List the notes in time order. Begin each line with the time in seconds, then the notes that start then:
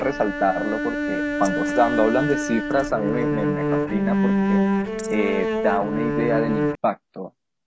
0.00 D4
2.91 D3
3.88 G3
4.85 A3
5.80 D3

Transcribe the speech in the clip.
resaltarlo porque cuando, cuando hablan de cifras a mí me, me, me fascina porque eh, da una idea del impacto